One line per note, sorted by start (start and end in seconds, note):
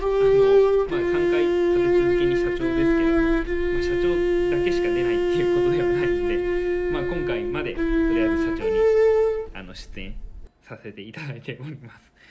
0.00 0.86 G4
0.89 2.59 F4
2.59 3.45 E4
3.46 7.74 F4
7.76 8.60 E4
8.60 9.46 A4